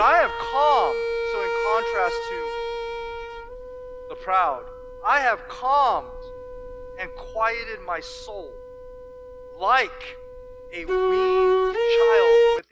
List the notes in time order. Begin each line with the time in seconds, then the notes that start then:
0.00 A#4
3.47 B4
10.88 F#4
11.74 A#4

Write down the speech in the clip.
I have calmed, so in contrast to the proud, I have calmed and quieted my soul like a weaned child with